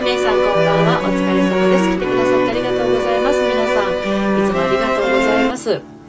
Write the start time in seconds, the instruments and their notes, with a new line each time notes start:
0.00 cello B3, viola F#4, violin B4 D5
0.50 cello E3, viola G4
0.98 cello F#3, viola C#4, violin C#5
1.49 viola F#4, violin A#4
1.77 viola E4
1.97 cello B2, viola D4, violin F#4 B4
2.52 viola F#4, violin B4 D5
3.01 cello B3
4.02 cello G3, viola G4
4.52 cello C4, violin C5 E5
4.99 cello A3, viola C4, violin F5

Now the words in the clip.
めいさんこんばんは。お疲れ様です。来てくださってありがとうございます。皆さん、いつもありがとうございます。